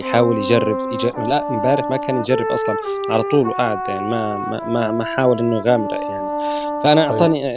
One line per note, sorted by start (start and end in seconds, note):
0.00 1.13 C4
1.14 2.27 D4
2.28 2.83 A4
2.83 3.40 G4
3.43 4.56 F#4
4.56 5.67 E4
5.67 7.36 D4